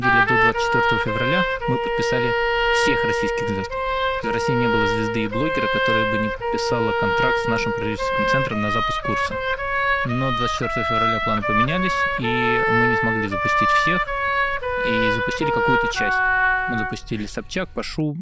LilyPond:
\new Staff \with { instrumentName = "oboe" } { \time 4/4 \tempo 4 = 113 g'8 a'8 ais'4 c''4 ais'4~ | ais'2. c''4 | ais'2 c''2 | ais'2. c''4 |
dis''4 cis''8 c''8 cis''4 dis''4 | e''4. d''8 cis''4 a'4~ | a'4 d''4. cis''4 b'8~ | b'4 ais'4 fis'2 | }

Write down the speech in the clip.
деле до 24 февраля мы подписали всех российских звезд. То есть в России не было звезды и блогера, которая бы не подписала контракт с нашим продюсерским центром на запуск курса. Но 24 февраля планы поменялись, и мы не смогли запустить всех, и запустили какую-то часть. Мы запустили Собчак, Пашу,